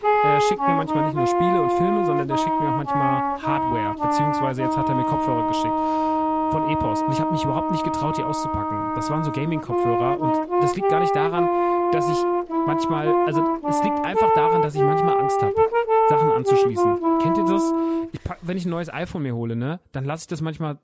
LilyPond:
\new Staff \with { instrumentName = "saxophone" } { \time 4/4 \tempo 4 = 106 gis'4 cis'8 dis'8 f'2 | dis'4 cis'4 dis'4 d'4 | dis'1~ | dis'1~ |
dis'4 f'4 dis'8 f'8 g'4 | f'2 e'4 f'8 e'8 | d'4 a'4 g'4. a'16 ais'16 | a'4 g'8 f'8 e'2 | }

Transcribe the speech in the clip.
äh, schickt mir manchmal nicht nur Spiele und Filme, sondern der schickt mir auch manchmal Hardware, beziehungsweise jetzt hat er mir Kopfhörer geschickt von Epos und ich habe mich überhaupt nicht getraut, die auszupacken. Das waren so Gaming-Kopfhörer und das liegt gar nicht daran, dass ich manchmal, also es liegt einfach daran, dass ich manchmal Angst habe, Sachen anzuschließen. Kennt ihr das? Ich pack, wenn ich ein neues iPhone mir hole, ne, dann lasse ich das manchmal